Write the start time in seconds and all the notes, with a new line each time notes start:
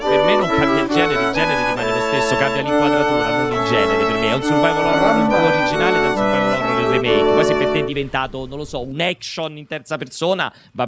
0.00 B3 D4 G4 D5
0.21 F#4
0.41 C#4 E4 E5
0.49 A4
0.66 G4
0.86 D4 F#4 A4 F#5
1.13 C#4 E4
1.33 B3 D4 B4 G#5
1.76 A3 E4 C#5 A5
2.61 D4 A4
2.67 F#5
3.06 D3
3.51 A3 C#4 E5
4.41 D4 F#5
4.85 C#4
5.27 B3 B4 G5
5.70 A3 F#4 F#5
6.13 G3 B4 E5
6.58 A3 C#4 A4
6.83 G4
7.02 D3 A3 F#4 D5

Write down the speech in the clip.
Per me non cambia il genere, il genere rimane lo stesso, cambia l'inquadratura, non il genere. Per me è un survival horror il originale ed è un survival horror il remake. Poi se per te è diventato, non lo so, un action in terza persona, va